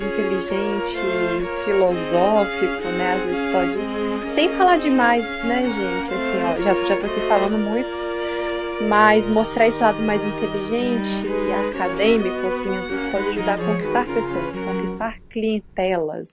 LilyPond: <<
  \new Staff \with { instrumentName = "violin" } { \time 4/4 \tempo 4 = 128 cis''2 f''4 cis''4 | dis''4 f''4 fis''4 f''4 | dis''2. f''4 | fis''4 f''8. dis''16 cis''4 dis''4 |
d''2.~ d''8 dis''8~ | dis''1 | b'4 cis''8 dis''16 e''16 dis''8 b'8 fis''4~ | fis''8 dis''8 cis''8 b'8 ais'8 b'8 ais'4 | }
  \new Staff \with { instrumentName = "violin" } { \time 4/4 gis'4 ais'4 c''4 ais'4 | gis'1~ | gis'1 | ais'4 c''4 ais'4 c''4 |
ais'1~ | ais'1 | gis'4 fis'2. | b'8 ais'8 gis'8 fis'8 f'4 fis'4 | }
  \new Staff \with { instrumentName = "viola" } { \time 4/4 f'1 | dis'4 cis'4 dis'4 cis'4 | c'4 cis'4 dis'4 cis'4~ | cis'4 c'4 f'4 fis'4 |
f'1 | g'2. dis'4~ | dis'4 cis'4 b4. cis'8 | dis'4 gis4 cis'2 | }
  \new Staff \with { instrumentName = "cello" } { \time 4/4 cis'4 ais4 a4 ais4 | c'4 cis'4 c'4 cis'4 | gis4 ais4 c'4 cis'4 | ais4 a4 ais4 a4 |
ais2. ais,4 | dis2. g4 | gis4 ais4 b4. ais8 | gis8 fis8 f8 dis8 cis4 fis4 | }
>>